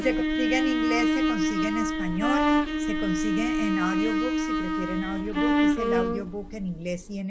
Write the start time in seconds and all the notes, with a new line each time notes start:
0.00 D#4
2.20 D4
2.66 D#4
5.34 D4
5.76 A#3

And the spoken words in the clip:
se consigue en inglés, se consigue en español, se consigue en audiobook, si prefieren audiobook, hice el audiobook en inglés y en